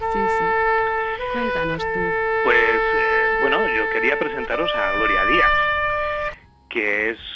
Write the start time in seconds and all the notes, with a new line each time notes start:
0.00 A4
1.18 B4
1.78 A4
4.51 D5